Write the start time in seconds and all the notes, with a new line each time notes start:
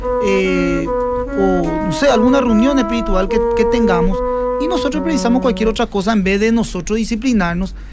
0.00 B3
0.42 C#4
0.84 B3
1.25 C#4
1.63 D#4
2.05 B3
2.45 E4
3.27 A#3
4.08 B3
4.92 F#3